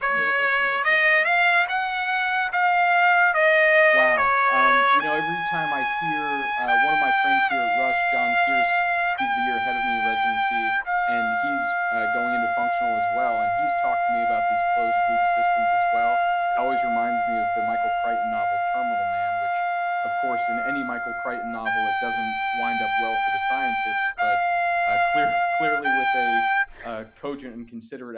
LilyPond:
\new Staff \with { instrumentName = "trumpet" } { \time 4/4 \tempo 4 = 72 cis''4 dis''8 f''8 fis''4 f''4 | dis''4 cis''4 gis''2 | g''4 f''2 g''4~ | g''4 f''2.~ |
f''1~ | f''1~ | f''2 g''2~ | g''4 f''2 g''4 | }